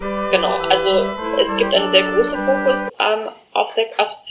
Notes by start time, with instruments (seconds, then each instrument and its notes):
0.00 bassoon G3, clarinet G4, oboe B4, flute D5
0.30 bassoon F#3
0.58 bassoon E3, flute E5
0.89 bassoon G3
1.15 bassoon A3, clarinet E4, flute C5
1.46 bassoon G3, oboe A4
1.61 oboe G4
1.72 bassoon F#3, clarinet D4, oboe A4, flute D5
2.32 bassoon G3, oboe G4, flute B4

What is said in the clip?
genau, also es gibt einen sehr großen Fokus ähm, auf, auf